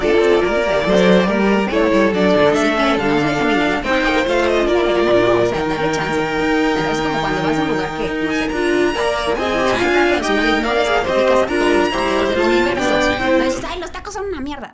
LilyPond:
<<
  \new Staff \with { instrumentName = "violin" } { \time 4/4 \tempo 4 = 141 d''1 | cis''4 d''4 e''4 f''4~ | f''4 g''4 f''8 dis''8 d''4~ | d''4 g''2.~ |
g''2.~ g''8 gis''8 | ais''2 gis''2 | g''4 f''4 dis''4 ais''4~ | ais''4 a''4 g''2 | }
  \new Staff \with { instrumentName = "violin" } { \time 4/4 a'4 ais'4 c''4 ais'4 | a'1~ | a'4 c''2 ais'4~ | ais'1~ |
ais'1~ | ais'4 d''4 dis''4 f''4 | dis''4 d''4 c''4 ais'4 | c''2 d''4 c''4 | }
  \new Staff \with { instrumentName = "viola" } { \time 4/4 f'4. g'8 a'4 g'4 | e'4 d'4. cis'8 d'4~ | d'4 dis'4 f'2~ | f'4 dis'2.~ |
dis'1 | f'4 ais'4 gis'8 g'8 f'4 | g'8 ais'4 gis'8 g'4 f'4 | g'4 f'4 d'4 e'4 | }
  \new Staff \with { instrumentName = "cello" } { \time 4/4 d'8 c'8 ais4 fis4 g4 | a8 g8 fis8 d8 a4 d4 | d'4 c'8 ais8 a4 ais4 | ais,4 dis2 dis'4 |
dis2. dis'4 | d'4 ais4 c'4 d'4 | dis'4 ais4 c'4 d'4 | e'4 f'4 b4 c'4 | }
>>